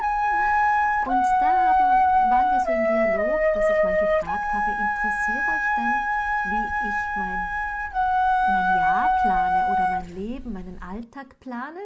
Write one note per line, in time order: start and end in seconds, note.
0.00 1.05 G#5
1.07 2.65 F#5
2.65 3.17 E5
3.17 4.22 D#5
4.26 7.91 G#5
7.91 10.02 F#5